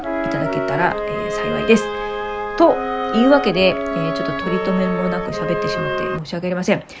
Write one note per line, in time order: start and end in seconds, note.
0.00 0.88 C#4
0.00 0.44 E4
0.00 0.44 G#4
0.00 0.89 E5
0.44 0.88 F#4
0.44 0.88 A#4
0.88 2.66 G#3
0.88 4.42 G#4
0.88 2.64 C5
0.88 1.77 D#5
1.79 2.64 G#5
2.64 3.55 C4
2.64 3.52 D#5
2.64 3.52 F#5
3.52 4.41 C#4
3.52 5.28 C#5
3.52 4.41 E5
4.41 5.29 F#3
4.41 5.31 A4
4.41 6.19 D#5
5.31 6.19 G#3
5.31 5.74 G#4
5.31 6.19 C5
5.74 6.18 F#4